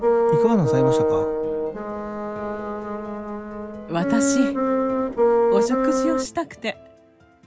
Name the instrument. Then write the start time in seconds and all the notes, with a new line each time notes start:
bassoon
0.00 A#3
0.61 D#3
1.73 G#3
3.98 C#4
4.53 C4
5.16 A#3
5.69 C4